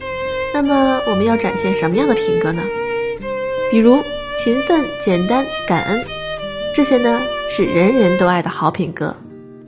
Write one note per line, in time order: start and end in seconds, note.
0.00 0.62 C5
0.65 1.27 D5
1.27 1.91 A#4
1.93 2.53 A4
2.53 3.17 A#4
3.21 3.83 C5
3.83 5.09 D5
5.09 5.73 D#5
5.73 6.05 F5
6.07 6.39 D#5
6.39 7.64 D5
7.64 8.27 C5